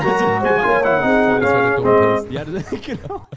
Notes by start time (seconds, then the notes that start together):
0.00 F#3 F#4 A#4 A#5
0.39 G#3 C5 G#5
0.62 A#3 F4 C#5
0.83 E4 F#5
1.01 C4 D#4 G#4
1.40 C#4 F5
1.83 G#3 C4 D#5